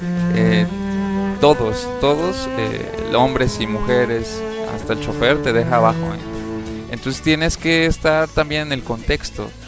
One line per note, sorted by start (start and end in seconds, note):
0.00 0.69 F3
0.69 1.35 G3
1.35 2.04 B3
2.08 2.73 C4
2.73 3.42 A3
3.44 4.11 G#3
4.11 4.80 A3
4.82 5.50 D3
5.50 6.18 E3
6.18 6.87 A2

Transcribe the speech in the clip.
eh, todos, todos, eh, hombres y mujeres, hasta el chofer te deja abajo. ¿eh? Entonces tienes que estar también en el contexto